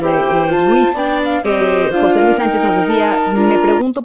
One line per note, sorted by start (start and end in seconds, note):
0.00 0.47 E4
0.00 0.48 G4
0.00 0.93 C5
0.00 0.51 G5
0.47 0.93 F4
0.47 0.95 F4
0.47 0.97 A5
0.93 1.41 B3
0.93 1.43 D4
0.93 1.41 D5
0.93 1.21 G5
1.24 1.44 F5
1.44 1.91 C4
1.44 1.91 G4
1.44 2.15 C5
1.44 1.91 D#5
1.91 2.41 D4
1.91 2.38 F4
1.91 2.38 F5
2.15 3.81 A#4
2.38 3.33 D#4
2.38 3.34 D#4
2.38 2.86 G5
2.88 3.35 A5
3.34 3.81 D4
3.34 3.81 F4
3.34 3.81 A#5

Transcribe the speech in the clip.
eh, eh, Luis. José Luis Sánchez nos decía, me pregunto